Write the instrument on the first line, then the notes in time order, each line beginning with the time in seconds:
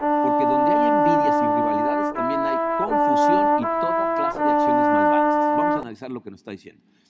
trombone
0.00 D4
2.15 E4
2.89 D4
3.61 E4
4.35 D4